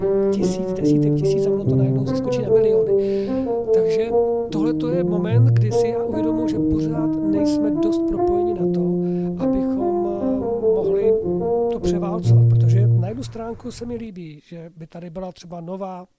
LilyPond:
\new Staff \with { instrumentName = "tuba" } { \time 4/4 \tempo 4 = 147 g4 fis4 d4 g4 | c4 c'8 b8 a4 g4 | c'8 ais8 a4 ais4 dis4 | f4 ais,4 ais4 dis'4 |
dis4 dis'4 d'4 e'4 | f'4 f2 c'4 | f'4 c'8 ais8 a8 g8 a8 f8 | ais4 f4 ais,2 | }